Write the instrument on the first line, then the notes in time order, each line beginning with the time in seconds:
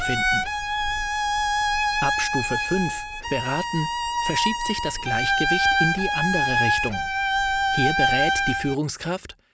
violin
0.00 F#5
0.45 G#5
3.23 A#5
5.04 G5
5.97 G#5
6.92 G5